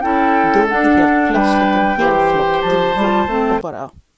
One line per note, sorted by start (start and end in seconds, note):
0.00 0.68 C#4
0.00 0.67 E4
0.00 1.33 A4
0.00 0.65 G5
0.68 1.97 D4
0.68 1.34 D4
0.68 1.32 F#5
1.32 1.96 G3
1.32 1.99 B4
1.32 2.61 G5
1.96 2.62 E3
1.96 2.95 G4
1.96 3.61 C5
2.61 2.95 F3
2.61 3.59 A5
2.95 3.26 G3
2.95 3.28 F4
3.26 3.59 A3
3.26 3.60 C4